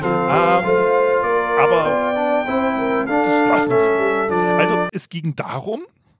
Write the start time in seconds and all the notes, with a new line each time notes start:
0.00 F3 C4 A4 F5
0.31 G3 B4
0.63 A3 F4 C5
1.22 A#3 A#4 D5
1.83 B3 D5 G5
2.15 D4
2.45 C4 E4 C5
2.78 A#4
3.05 D4 A4 F5
3.68 A3 C#4 E5
3.98 G3
4.28 F3 D4 D5